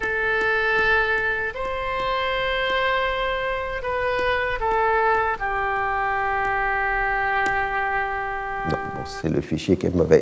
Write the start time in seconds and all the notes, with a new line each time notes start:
0.00 A4
1.54 C5
3.82 B4
4.60 A4
5.39 G4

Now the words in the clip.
c'est le fichier qui est mauvais.